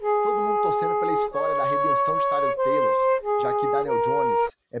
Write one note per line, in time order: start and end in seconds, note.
0.00 1.29 G#4
1.30 2.56 C#5
2.56 3.20 C5
3.20 3.84 G#4
3.85 4.49 A#4